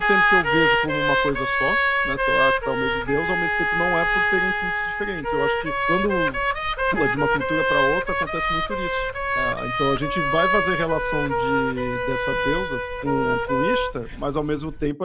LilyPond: \new Staff \with { instrumentName = "oboe" } { \time 4/4 \tempo 4 = 138 gis'4 ais'4 c''4 cis''4~ | cis''4 c''4 ais'4 gis'4~ | gis'1 | ais'4 cis''4 c''8 cis''8 dis''8 c''8 |
gis'8 ais'8 c''4. cis''8 dis''4 | c''4 cis''4 dis''4 cis''4~ | cis''4 b'4 ais'4 b'4~ | b'2 ais'4 b'4 | }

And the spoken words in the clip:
tempo que eu vejo como uma coisa só, né, só ah, tipo, é o mesmo Deus, ao mesmo tempo não é por terem cultos diferentes. Eu acho que quando pula de uma cultura para outra acontece muito isso. É, então a gente vai fazer relação de, dessa deusa com, com Ishtar, mas ao mesmo tempo